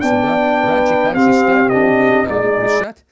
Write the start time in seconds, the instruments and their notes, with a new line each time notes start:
0.00 tuba B3, trombone D4, horn D5, trumpet G5
0.59 horn B4
1.13 trombone C4, tuba C4, horn G4, trumpet F5
1.69 trombone D4, trumpet D#5
2.25 tuba G#3, trombone D#4, horn G#4, trumpet D5